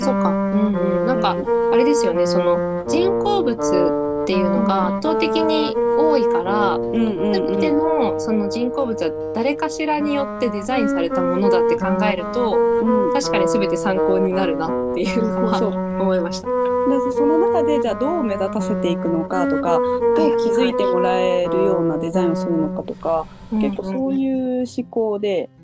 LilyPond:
\new Staff \with { instrumentName = "bassoon" } { \time 4/4 \tempo 4 = 84 g4 f4 ais4 f4 | ais,4 d4 g4 a4 | ais4 ais,4 dis2~ | dis2 gis4 cis'8 c'8 |
ais8 fis8 gis8 ais8 b8 e4 dis8 | cis8 b,8 fis2 b4 | ais4 gis4 fis4 cis'8 b8 | ais4 b4 e4 fis4 | }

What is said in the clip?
そっか。うんうん。なんかあれですよね。その人工物っていうのが圧倒的に多いから、うんうんうん。全てのその人工物は誰かしらによってデザインされたものだって考えるとうん。確かに全て参考になるなっていうのはそう思いました。だしその中でじゃあどう目立たせていくのかとかどう気づいてもらえるようなデザインをするのかとか、結構そうういう思考で